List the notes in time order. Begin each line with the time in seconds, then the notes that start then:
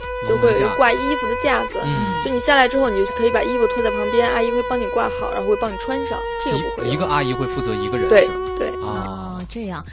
0.00 B4
1.72 A#4
2.27 B4
5.69 A#4
6.78 F#4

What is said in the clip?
就会有一个挂衣服的架子，就你下来之后，你就可以把衣服拖在旁边，阿姨会帮你挂好，然后会帮你穿上。这个不会一个阿姨会负责一个人，对对啊，这样。